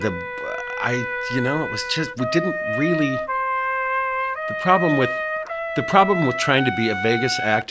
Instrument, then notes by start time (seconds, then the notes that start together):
trumpet
0.00 B4
2.18 D#5
3.27 C5
4.35 D#5
5.48 E5
6.55 F#5